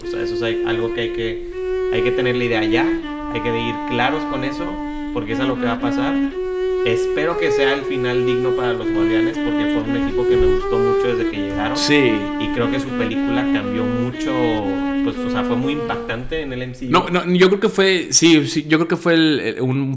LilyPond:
\new Staff \with { instrumentName = "viola" } { \time 4/4 \tempo 4 = 119 f'2. fis'4~ | fis'4 e'4 d'2~ | d'2~ d'8 cis'8 b8 cis'8~ | cis'8 fis'2 gis'4 fis'8~ |
fis'4. e'4 d'4 cis'8 | fis'4 g'4 fis'16 e'16 d'4.~ | d'4 cis'8 b8 cis'4 b4 | dis'4 cis'4 b4 ais4 | }